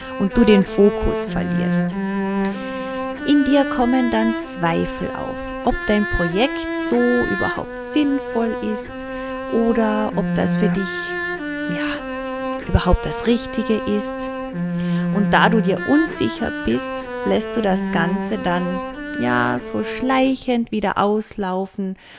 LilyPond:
\new Staff \with { instrumentName = "cello" } { \time 4/4 \tempo 4 = 95 c'8 b8 a4 f4 g4 | c'4 d'4 e'4 c'4~ | c'4 f'4 e'4 f'4 | b2 c'2 |
f4 f'4 d'4 c'4 | ais4 c'2 f4~ | f4 f'8 e'8 d'8 c'8 b8 a8 | g4 c'4 d'4 a4 | }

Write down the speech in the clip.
und du den Fokus verlierst. In dir kommen dann Zweifel auf, ob dein Projekt so überhaupt sinnvoll ist oder ob das für dich ja überhaupt das Richtige ist. Und da du dir unsicher bist, lässt du das Ganze dann ja so schleichend wieder auslaufen